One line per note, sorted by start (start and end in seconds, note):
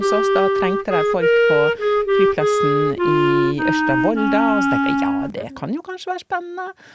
0.00 0.85 G4
0.87 1.17 G#4
1.18 1.77 A#4
1.78 2.05 G#4
2.05 2.34 G4
2.36 2.94 G#4
2.96 3.54 F4
3.54 4.12 D#4
4.12 5.29 C#4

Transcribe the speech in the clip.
hos oss? Da trengte de folk på flyplassen i Ørsta-Volda, og så tenkte jeg ja, det kan jo kanskje være spennende.